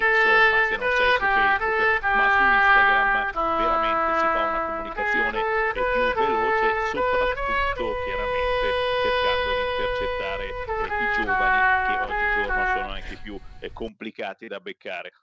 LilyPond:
\new Staff \with { instrumentName = "oboe" } { \time 4/4 \tempo 4 = 149 a'2 b'4 g'4 | a'4 g'2.~ | g'16 e'2.~ e'8.~ | e'16 gis'4 a'4 b'4 a'8.~ |
a'4~ a'16 b'4 cis''4 b'8.~ | b'1~ | b'2~ b'8 a'8 gis'4 | fis'2 gis'4 fis'4 | }